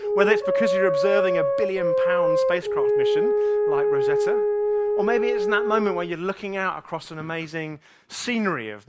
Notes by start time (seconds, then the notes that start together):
0.00 G#4
0.41 C#5
1.74 C5
2.63 G#4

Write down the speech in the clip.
Whether it's because you're observing a billion pound spacecraft mission like Rosetta, or maybe it's in that moment where you're looking out across an amazing scenery of